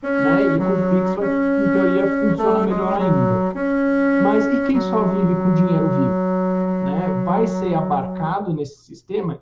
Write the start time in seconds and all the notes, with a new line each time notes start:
0.03 C#4
0.58 F#3
1.20 C#4
2.37 A3
2.69 G#3
2.98 F#3
3.53 C#4
4.73 F#3